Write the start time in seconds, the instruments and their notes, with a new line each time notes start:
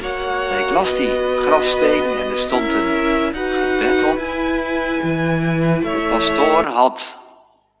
0.00 cello A#3, viola F#4, violin C#5 F#5
0.80 cello B3, violin B4 D#5
2.48 cello C#4, viola E4, violin A#4 E5
3.32 cello D#4, viola F#4, violin B4 F#5
4.16 cello E4, viola E4, violin G#5
5.02 cello E3
5.82 cello A3, violin C#5 E5